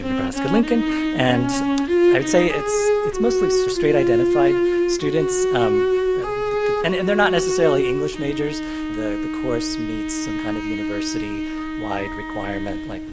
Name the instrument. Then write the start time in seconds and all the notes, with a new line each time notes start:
viola
0.01 C4
0.33 C#4
0.62 D#4
1.27 C#4
1.88 F4
2.20 D#4
2.49 G#4
3.12 F#4
3.74 F4
4.99 F#4
6.23 G#4
6.88 F#4
8.13 D#4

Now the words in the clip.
of Nebraska Lincoln, and I would say it's it's mostly straight identified students. Um, and, and, they're not necessarily English majors. The, the course meets some kind of university wide requirement, like